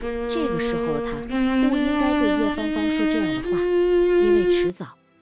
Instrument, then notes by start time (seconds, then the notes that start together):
viola
0.02 A#3
1.30 C4
1.72 D4
2.56 D#4
3.44 F4